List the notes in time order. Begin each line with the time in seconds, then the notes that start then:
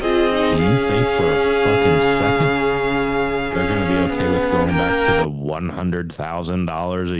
0.00 C4 F4 G#4 D#5
0.31 D#4
0.58 C#4 F5
1.77 C#3
3.53 C#4
4.09 B3
4.68 A#3 A#4 G5